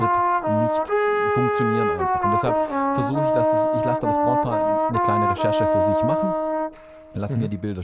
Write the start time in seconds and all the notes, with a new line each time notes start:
0.00 F4
0.42 D#4
0.88 G#4
1.98 F#4
2.21 F4
2.47 D#4
2.69 C#4
3.13 D#4
4.02 D4
4.50 D#4
4.93 F4
5.37 D#4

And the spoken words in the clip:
wird nicht funktionieren einfach. Und deshalb versuche ich, dass es, ich lasse da das Brautpaar eine kleine Recherche für sich machen Lass mhm. mir die Bilder